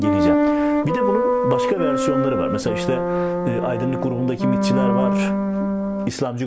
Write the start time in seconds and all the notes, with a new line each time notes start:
0.00 D4
0.86 B3
1.75 C4
2.64 F3
4.38 G3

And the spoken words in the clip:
geleceğim. Bir de bunun başka versiyonları var. Mesela işte e, aydınlık grubundaki MITçiler var. İslamcı